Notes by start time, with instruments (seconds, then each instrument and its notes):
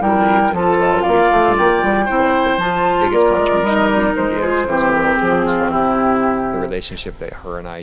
0.00 bassoon G3, clarinet E4, oboe A#4, flute G5
0.52 bassoon F3, clarinet F4, oboe A4, flute A5
1.02 bassoon A#3, oboe D5, flute F5
1.30 bassoon A3
1.57 bassoon A#3, flute G5
1.82 bassoon G3
2.05 bassoon C4, clarinet E4, oboe C5
2.57 bassoon F3, clarinet F4, flute A5
3.11 bassoon A#3, oboe A#4, flute D5
3.37 bassoon G#3
3.61 bassoon G3, clarinet D#4, flute D#5
3.87 flute D5
4.15 bassoon G#3, flute C5
4.40 clarinet F4, oboe G#4
4.65 bassoon E3, clarinet C4, oboe G4
4.94 flute A#4
5.16 bassoon F3, flute G#4
5.45 oboe F4
5.70 bassoon C3, oboe E4, flute G4